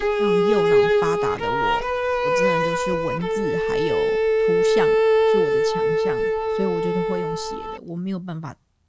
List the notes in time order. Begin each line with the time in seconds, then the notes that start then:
0.00 G#4
1.38 A#4
1.82 B4
3.21 A4